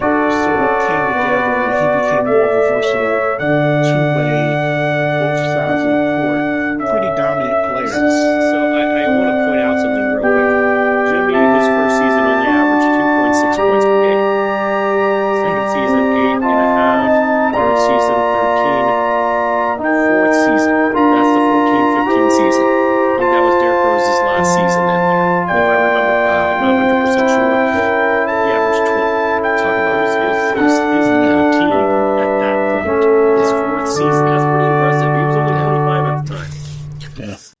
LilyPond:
<<
  \new Staff \with { instrumentName = "trumpet" } { \time 4/4 \tempo 4 = 53 d''2 e''4 fis''4~ | fis''2 e''4 fis''4~ | fis''4 g''4 a''2 | ais''2~ ais''8 a''4 ais''8~ |
ais''4. g''4 ais''4.~ | ais''8 a''2 g''4.~ | g''4 a''4 g''4 fis''4 | e''2 d''2 | }
  \new Staff \with { instrumentName = "horn" } { \time 4/4 a'4 b'8 d''4 cis''8 d''4~ | d''2 e''4 d''4~ | d''2 e''4 d''4~ | d''2~ d''8 dis''4 d''8~ |
d''4. ais'2 c''8~ | c''2~ c''8 d''4 c''8~ | c''8 ais'8 a'2. | b'4 a'2. | }
  \new Staff \with { instrumentName = "trombone" } { \time 4/4 fis'2 a'2~ | a'1~ | a'4 g'2 fis'4 | g'2~ g'8 f'8 dis'8 f'8~ |
f'4. dis'4 f'4 g'8~ | g'8 f'2.~ f'8 | e'2. d'4~ | d'4 cis'4 fis'2 | }
  \new Staff \with { instrumentName = "tuba" } { \time 4/4 d'8 cis'8 b4 a4 d4~ | d4 d'4 cis'4 d'4 | c'4 b4 c'4 d'4 | g2 c'4. ais8~ |
ais4. dis'4 d'4 e'8~ | e'8 f'4 f4 ais4 c'8~ | c'8 cis'2~ cis'8 d'4 | g4 a4 d2 | }
>>